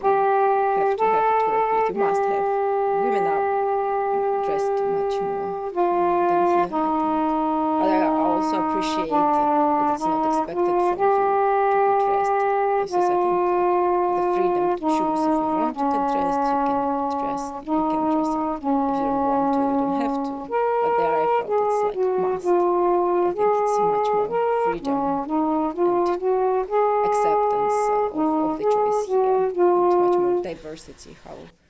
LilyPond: \new Staff \with { instrumentName = "saxophone" } { \time 4/4 \tempo 4 = 63 g'4 a'4 g'2~ | g'2 f'4 dis'4~ | dis'4. d'4 dis'8 f'8 g'8~ | g'4. f'2 dis'8~ |
dis'8 cis'2 dis'4 cis'8~ | cis'4. ais'4 gis'8 fis'8 f'8~ | f'8 gis'4 ais'8 cis'8 dis'8 f'8 fis'8 | gis'4. dis'8 gis'8 fis'8 f'4 | }